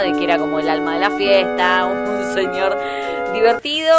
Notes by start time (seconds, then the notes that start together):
0.00 D4 F#4 A4 F#5
1.22 B3 G#4 D5
2.38 C#4 C#5 F5
3.03 B4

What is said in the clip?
de que era como el alma de la fiesta, un señor divertido.